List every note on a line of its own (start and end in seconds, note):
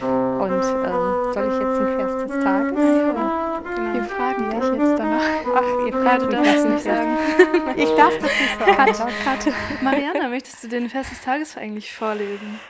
0.00 0.44 C3
0.48 0.90 C4
0.90 1.35 B3
1.37 2.27 C4
2.28 2.73 C#4
2.74 3.15 D4
3.15 3.60 E4
3.64 4.08 F4
4.08 4.53 G4
4.59 4.76 C4
4.76 4.99 D4
5.01 5.43 D#4
5.43 5.89 B3
5.91 6.35 C4
6.35 6.81 D4
6.85 7.75 D#4
7.76 8.19 D#3
8.19 10.01 G#3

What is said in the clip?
Und ähm, soll ich jetzt den Vers des Tages? Ah, äh, genau. Wir fragen ja. dich jetzt danach. Ach, ihr fragt ja, du mich darfst nicht sagen. ich darf das nicht sagen. Kat, Kat. Mariana, möchtest du den Vers des Tages eigentlich vorlesen?